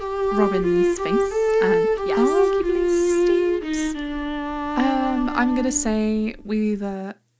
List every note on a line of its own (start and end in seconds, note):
0.00 0.63 G4
0.63 0.96 F4
0.98 1.31 G4
1.31 1.97 A4
1.97 2.62 G4
2.62 3.61 F4
3.61 3.94 D#4
3.94 5.92 D4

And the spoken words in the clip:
Robin's face and Yes. arguably Steve's, Um, I'm gonna say we either